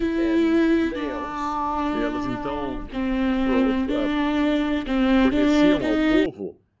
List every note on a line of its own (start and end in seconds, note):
0.00 0.95 E4
0.95 2.88 D4
2.93 3.88 C4
3.88 4.85 D4
4.86 5.31 C4
5.31 5.80 D4
5.81 6.26 D#4